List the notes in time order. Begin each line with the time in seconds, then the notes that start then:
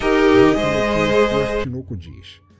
0.00 D#4 G4 A#4 D#5
0.55 G#3 G#4 C5